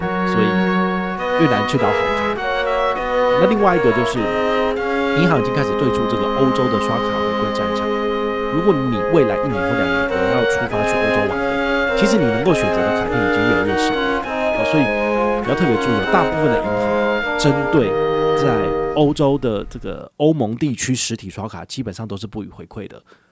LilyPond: <<
  \new Staff \with { instrumentName = "oboe" } { \time 4/4 \tempo 4 = 101 cis''2 dis''4 e''4 | fis''8 e''8 dis''4 cis''4 dis''4 | f''4 dis''2.~ | dis''1 |
f''4 fis''4 gis''4 f''4~ | f''8 fis''8 gis''8 fis''8 f''4 fis''4 | gis''2 fis''2 | f''2 dis''2 | }
  \new Staff \with { instrumentName = "horn" } { \time 4/4 ais'2 b'2 | cis''4 b'4 ais'4 gis'4~ | gis'1~ | gis'2. c''4 |
cis''2 dis''4 cis''4~ | cis''4 dis''4 ais'2 | dis''8 cis''8 c''4 ais'4 gis'8 ais'8 | c''4 ais'8 gis'8 g'2 | }
  \new Staff \with { instrumentName = "trombone" } { \time 4/4 fis'2. gis'4 | fis'2~ fis'8 e'8 dis'4 | cis'4 c'2.~ | c'2. gis'4~ |
gis'4 ais'4 gis'2 | ais'4 gis'2 fis'8 f'8 | dis'4. f'8 fis'8 f'8 dis'4~ | dis'4 d'4 ais2 | }
  \new Staff \with { instrumentName = "cello" } { \time 4/4 fis2 b4 ais8 gis8 | ais4 b4 ais4 c'4 | cis'4 gis2.~ | gis1 |
cis'4 c'8 ais8 c'4 cis'4 | c'8 ais8 c'4 d'4 dis'8 cis'8 | c'8 ais8 gis4 dis'8 cis'8 c'8 ais8 | gis4 ais4 dis2 | }
>>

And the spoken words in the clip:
所以越南去捞好康。那另外一个就是，银行已经开始退出这个欧洲的刷卡回归战场。如果你未来一年或两年有要出发去欧洲玩的，其实你能够选择的卡片已经越来越少了。好，所以你要特别注意哦，大部分的银行针对在欧洲的这个欧盟地区实体刷卡，基本上都是不予回馈的。